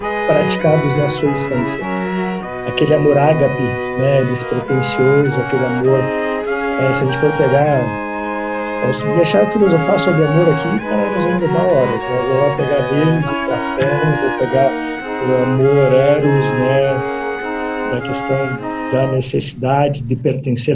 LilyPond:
<<
  \new Staff \with { instrumentName = "trumpet" } { \time 4/4 \tempo 4 = 100 dis''4 fis''4 e''2 | dis''2.~ dis''8. f''16~ | f''8. fis''4 dis''4 f''4 g''16~ | g''8. gis''2~ gis''16 dis''4 |
f''4 fis''4 gis''4 ais''4~ | ais''4 gis''4. fis''8 gis''4 | fis''2 f''8 fis''8 gis''4 | fis''2 f''4 dis''4 | }
  \new Staff \with { instrumentName = "violin" } { \time 4/4 b'2~ b'8 ais'16 gis'16 ais'4 | b'1~ | b'8. ais'4 gis'2 ais'16~ | ais'8. c''2.~ c''16 |
cis''2 b'4 ais'8 b'8 | cis''4 dis''4 cis''8 ais'8 b'8 ais'8~ | ais'4 gis'2.~ | gis'1 | }
  \new Staff \with { instrumentName = "saxophone" } { \time 4/4 gis'4 fis'4 gis'8 e'8 cis'8 fis'8~ | fis'2.~ fis'8. gis'16~ | gis'8. cis'4 dis'4 cis'4~ cis'16~ | cis'8. dis'2~ dis'16 gis'4~ |
gis'4 cis'4 dis'8 f'8 fis'4~ | fis'2 e'4 f'4 | ais4 dis'4 cis'4 dis'4 | cis'4 dis'4 cis'4 dis'4 | }
  \new Staff \with { instrumentName = "cello" } { \time 4/4 gis8 fis8 e8 dis8 cis4 fis4 | b,2~ b,8. b8 ais8 gis16~ | gis8. ais4 c'4 cis'4 ais16~ | ais8. gis2.~ gis16 |
cis'4 ais4 gis4 fis8 gis8 | ais4 b4 cis'4 d'4 | dis'4 c'4 cis'4 c'4 | ais4 c'4 cis'4 c'4 | }
>>